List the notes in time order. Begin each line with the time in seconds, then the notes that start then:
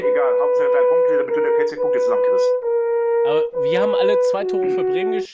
0.00 B4
1.28 A#4
1.76 B4
2.62 A#4
3.53 B4
4.39 F#4